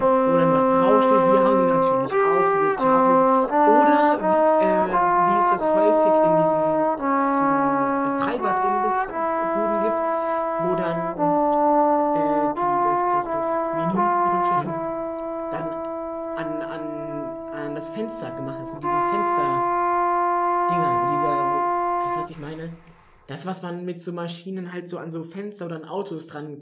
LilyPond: \new Staff \with { instrumentName = "trombone" } { \time 4/4 \tempo 4 = 86 c'2. g'4 | c'4 d'4 dis'4 f'4 | dis'2 cis'2 | fis'4 e'2. |
d'2 f'4 e'4 | f'4 e'2.~ | e'2. f'4~ | f'1 | }